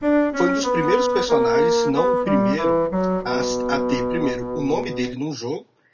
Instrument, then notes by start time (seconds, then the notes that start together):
bassoon
0.01 D4
0.32 C#4
0.62 B3
1.28 A#3
1.94 B3
2.25 G3
2.56 E3
2.91 F#3
3.23 B2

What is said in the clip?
foi um dos primeiros personagens, se não o primeiro, a, a ter primeiro o nome dele num jogo,